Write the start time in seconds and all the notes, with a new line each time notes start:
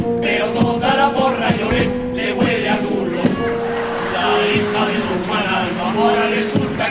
0.00 A#3
1.67 B3
3.38 A#3
4.21 G#3
5.06 F#3
5.91 G#3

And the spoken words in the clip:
pero toda la porra lloré, le huele a culo. La hija de Don Juan Alba ahora resulta